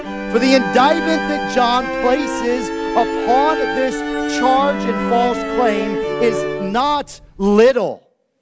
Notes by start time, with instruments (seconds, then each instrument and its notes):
0.00 cello G3, viola D4, violin B4 G5
1.78 cello C4, viola E4, violin C5
2.17 violin A#4
2.46 cello C#4, violin A4 A5
3.21 violin G5
3.88 cello D4, viola D4, violin F#5
4.57 cello G3, violin B4 E5
4.97 viola C#4
5.14 viola B3
5.32 cello A3, viola C#4, violin A4
6.02 cello D3, viola F#4, violin D5